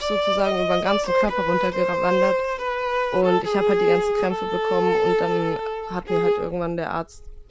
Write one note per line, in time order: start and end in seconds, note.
0.00 0.43 D5
0.43 0.85 D#5
0.85 1.06 D5
1.06 1.27 C5
1.29 1.72 B4
1.72 2.58 C5
2.58 3.23 B4
3.24 3.44 A4
3.44 4.29 G#4
4.29 6.02 A4
6.07 6.50 G#4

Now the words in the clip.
sozusagen über den ganzen Körper runtergewandert. Und ich habe halt die ganzen Krämpfe bekommen und dann hat mir halt irgendwann der Arzt